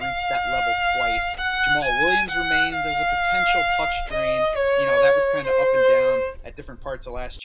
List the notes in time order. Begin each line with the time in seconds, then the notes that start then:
0.00 F5
1.37 F#5
1.82 G#5
2.28 F#5
2.71 F5
4.10 D#5
4.55 C#5
5.44 C5